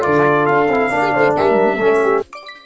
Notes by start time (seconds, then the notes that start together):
0.00 D3 F4 A4 D5
0.45 D4 F5
0.68 C4 E4
0.90 A#3 D4 D5
1.13 A3 C5
1.36 G3 A#4 E5
1.76 A3 C#4 A4
2.02 G4